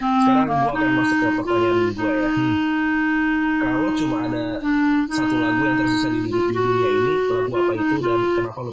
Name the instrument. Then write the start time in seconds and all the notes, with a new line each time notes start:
clarinet
0.00 C4
0.47 A#3
0.73 D#4
1.43 F4
1.95 D#4
4.60 D4
5.07 D#4
6.29 F4
6.52 F#4
7.50 F4
7.74 D#4
8.00 F4